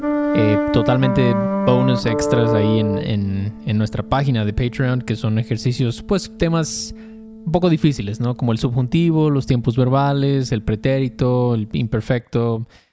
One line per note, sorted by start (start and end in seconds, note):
0.00 0.99 D4
0.99 2.01 G3
2.02 3.02 D3
3.02 12.17 A3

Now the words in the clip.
eh, totalmente bonus extras ahí en, en, nuestra página de Patreon, que son ejercicios, pues temas un poco difíciles, ¿no? Como el subjuntivo, los tiempos verbales, el pretérito, el imperfecto,